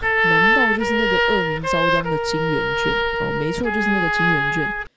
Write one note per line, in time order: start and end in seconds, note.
0.02 0.79 A4
0.79 1.60 A#4
1.63 2.03 C5
2.04 3.64 A#4
3.64 4.85 G#4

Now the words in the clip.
难道就是那个恶名昭彰的金圆券？哦，没错，就是那个金圆券。